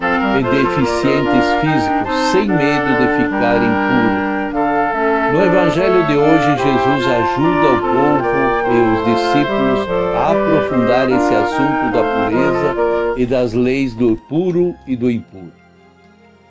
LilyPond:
<<
  \new Staff \with { instrumentName = "flute" } { \time 4/4 \tempo 4 = 146 f''4 c''4 d''8 dis''8 f''4 | g''4 a''4 fis''2 | g''2. f''4 | e''4 d''4 e''4 f''4 |
g''4 a''4 ais''4 a''4 | g''2 f''4 e''4 | d''2 dis''4 f''4 | g''4 f''4 dis''4 d''4 | }
  \new Staff \with { instrumentName = "oboe" } { \time 4/4 a'8 ais'8 c''8 a'8 ais'2~ | ais'4 c''4 a'2 | ais'2. a'4~ | a'2 cis''4 d''4 |
c''2 d''4 a'4 | d''4 c''2.~ | c''4 b'4 c''4 ais'4~ | ais'4 c''4 ais'8 a'8 ais'4 | }
  \new Staff \with { instrumentName = "clarinet" } { \time 4/4 c'4 f'2. | dis'8 d'8 dis'4 d'2~ | d'1 | cis'4 d'4 a'2 |
g'4 f'2.~ | f'4 e'4 f'4 g'4 | a'4 g'2 f'4 | dis'4. c'8 f'2 | }
  \new Staff \with { instrumentName = "bassoon" } { \time 4/4 f8 g8 a8 f8 ais8 c'8 d'4 | dis'4 c'4 d'4 d4 | g2. d4 | a4 f4 a4 d'4 |
e'4 f'4 d'4 c'4 | ais4. a4. g4 | f4 g4 c'4 d'4 | dis'4 a4 f4 ais4 | }
>>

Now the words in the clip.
e deficientes físicos, sem medo de ficar impuro no Evangelho de hoje, Jesus ajuda o povo e os discípulos a aprofundar esse assunto da pureza e das leis do puro e do impuro.